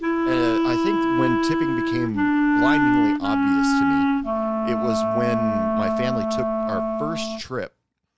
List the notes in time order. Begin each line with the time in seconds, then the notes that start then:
0.00 E4
2.14 D4
3.20 C#4
4.23 A3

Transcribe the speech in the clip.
Uh, I think when tipping became blindingly obvious to me, it was when my family took our first trip,